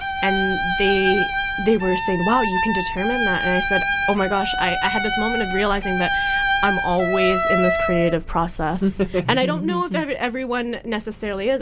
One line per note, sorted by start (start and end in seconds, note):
0.00 1.78 G5
1.79 2.96 A5
2.96 4.15 G5
4.17 5.80 F#5
5.82 6.98 G5
6.98 8.17 E5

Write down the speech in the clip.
and they they were saying, "Wow, you can determine that." And I said, "Oh my gosh!" I, I had this moment of realizing that I'm always in this creative process, and I don't know if ev- everyone necessarily is.